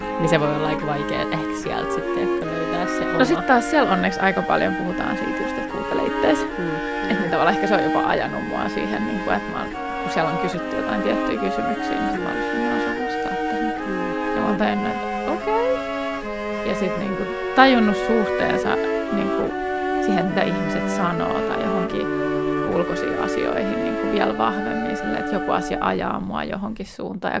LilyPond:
<<
  \new Staff \with { instrumentName = "flute" } { \time 4/4 \tempo 4 = 74 gis'8 ais'8 c''4 cis''4 dis''4 | f''4 g''4 gis''4 ais''4 | gis''4 g''4 gis''2 | fis''4 dis''4 f''8 fis''8 gis''4 |
fis''4 gis''4 fis''4 e''4 | dis''4 cis''4 d''4 e''4 | fis''4 e''2 d''4~ | d''4 e''4 fis''2 | }
  \new Staff \with { instrumentName = "viola" } { \time 4/4 dis'4 gis'4 g'8 f'8 dis'4 | ais'2 c''4 gis'4 | ais'2 c''2 | cis''4 gis'2 ais'4~ |
ais'4 gis'4 c''4 cis''4 | c''4 cis''4. b'8 a'8 g'8 | fis'4 b'4 a'8 g'8 fis'4 | a'1 | }
  \new Staff \with { instrumentName = "cello" } { \time 4/4 c'8 cis'8 dis'4 cis'4 gis'8 fis'8 | f'4 dis'2 cis'8 dis'8 | f'4 dis'2. | cis'4 dis'4 cis'8 dis'8 f'4 |
dis'2 gis'2~ | gis'4 fis'2 e'4 | d'2 cis'4 d'4 | fis'4 e'4 d'2 | }
  \new Staff \with { instrumentName = "cello" } { \time 4/4 gis2 ais4 c'4 | d'4 dis'4 c'4 cis'4 | d'4 dis'4 gis2 | ais4 c'4 cis'4 d'4 |
dis'4 c'4 gis4 cis'4 | gis4 ais4 b4 cis'4 | d'4 g4 a4 d4 | d'4 cis'4 d'2 | }
>>